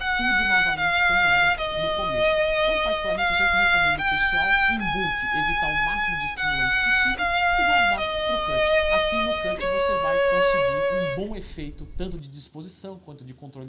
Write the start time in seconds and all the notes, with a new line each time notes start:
0.00 F#5
0.76 F5
1.57 D#5
3.17 F5
3.98 G5
4.80 G#5
6.36 F#5
7.18 F5
7.97 D#5
9.60 C#5